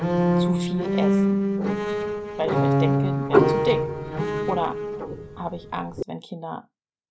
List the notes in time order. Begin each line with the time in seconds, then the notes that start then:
0.00 F3
0.82 G3
1.67 G#3
2.51 C#3
3.37 D#3
4.17 G#3